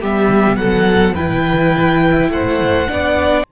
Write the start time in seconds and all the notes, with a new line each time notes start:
0.00 G3 B3 G4 E5
0.56 F#3 A4 F#5
1.14 E3 E4 B4 G5
2.29 A3 C5 F#5
2.87 B3 D4 D5